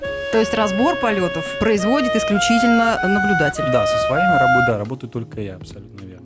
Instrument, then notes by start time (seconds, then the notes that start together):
clarinet
0.01 C#5
1.78 D#5
2.33 F5
2.95 F#5
3.55 D#5
4.13 F5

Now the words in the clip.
То есть разбор полетов производит исключительно наблюдатель. Да, со своими работами, да, работаю только я, абсолютно верно.